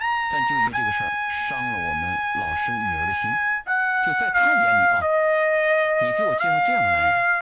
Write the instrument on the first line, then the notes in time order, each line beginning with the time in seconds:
trumpet
0.00 A#5
0.72 G#5
3.66 F#5
4.33 F5
5.01 D#5
6.39 F5